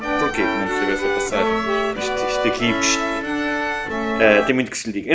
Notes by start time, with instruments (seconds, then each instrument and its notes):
0.00 double bass B3, saxophone D4, oboe D5, violin G5
0.32 double bass C#4, saxophone E4, oboe A4
0.62 double bass D4, saxophone F#4, violin F#5
0.97 saxophone G4, oboe B4
1.30 double bass A3, saxophone A4, oboe C#5, violin E5
1.63 saxophone G4
1.95 double bass B3, saxophone F#4, oboe B4, violin D5
2.58 double bass C#4, saxophone E4, oboe A4, violin E5
3.21 double bass D4, saxophone D4, violin F#5
3.86 double bass A3, saxophone C#4, violin E5
4.21 oboe G4